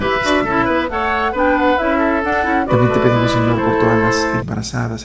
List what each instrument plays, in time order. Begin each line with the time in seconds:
0.00 bassoon E4, clarinet G4, oboe B4, flute E5
0.22 bassoon D4, clarinet F#4
0.44 bassoon C#4, clarinet E4, oboe A4
0.65 bassoon B3, oboe B4
0.88 bassoon A3, clarinet A4, oboe C#5, flute F#5
1.32 bassoon B3, clarinet D4, oboe B4, flute G5
1.58 flute F#5
1.77 bassoon C#4, clarinet E4, flute E5
1.97 oboe A4
2.23 bassoon D4, clarinet D4, flute F#5
2.43 bassoon C#4, clarinet E4
2.65 bassoon B3, clarinet F#4, oboe B4, flute D5
2.88 bassoon A3
3.09 bassoon G#3, clarinet E4
3.55 bassoon A3, oboe A4, flute C5